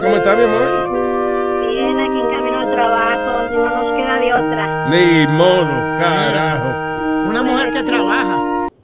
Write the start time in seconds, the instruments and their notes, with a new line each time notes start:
0.00 tuba A3, saxophone F4, clarinet C5, flute F5
0.43 flute D#5
0.84 tuba B3, flute D5
0.91 clarinet G4
1.73 tuba C4, saxophone D#4, flute D#5
2.19 tuba A#3
2.60 tuba G#3, clarinet C5, flute F5
3.47 tuba A#3, saxophone D4, clarinet A#4
4.32 tuba D#3, saxophone D#4, flute G5
6.96 tuba D#4
7.38 flute G#5
7.83 tuba D4, saxophone F4, flute A#5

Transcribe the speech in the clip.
¿Cómo está, mi amor? Bien, aquí en camino al trabajo, ya no nos queda de otra. Ni modo, carajo. Una mujer que trabaja.